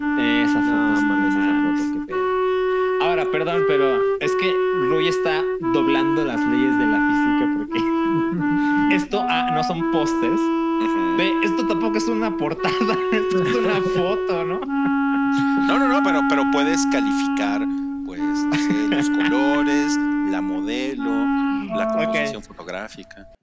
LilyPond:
\new Staff \with { instrumentName = "clarinet" } { \time 4/4 \tempo 4 = 86 d'2. fis'4~ | fis'4 g'4 fis'2 | e'4 d'2 e'4 | d'4 b4 e'2~ |
e'2 fis'2~ | fis'4 cis'2.~ | cis'2 d'2~ | d'2 cis'4 a4 | }